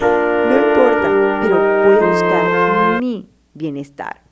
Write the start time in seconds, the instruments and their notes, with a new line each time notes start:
0.00 tuba A#3, trombone D4, horn F4, trumpet A#4
0.50 tuba A3
0.99 tuba G3, horn G4
1.50 trombone D#4
1.99 tuba F3, horn A4, trumpet C5
2.52 trombone F4